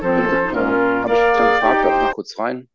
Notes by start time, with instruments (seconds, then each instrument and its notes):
0.00 bassoon F3, clarinet C4, oboe A4, flute C5
0.27 clarinet C#4
0.44 clarinet D#4
0.53 bassoon A#2, clarinet C#4, oboe F4, flute A#4
1.06 bassoon A#3, clarinet A#4, oboe D5, flute F5
1.33 clarinet G#4
1.59 bassoon D#4, clarinet G4, flute G5
1.87 oboe C5